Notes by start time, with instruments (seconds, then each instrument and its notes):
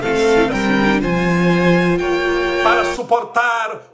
0.00 cello A3, viola C4, violin A4 F5
0.50 cello G3, violin A#4 G5
1.00 cello F3, viola F4, violin C5 G#5
1.98 cello A#3, violin C#5 G5